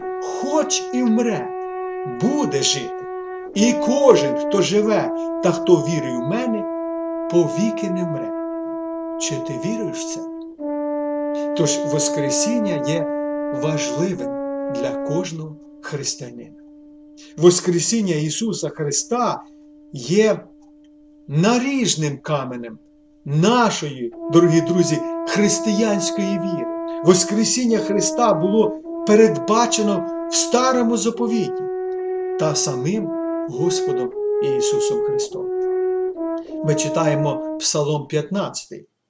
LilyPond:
\new Staff \with { instrumentName = "horn" } { \time 4/4 \tempo 4 = 51 fis'2. d'4 | e'1~ | e'4 d'2. | cis'4 d'2.~ |
d'1~ | d'8 e'2. dis'8~ | dis'8 e'2 fis'4. | e'8 fis'8 gis'4 fis'8. e'16 dis'4 | }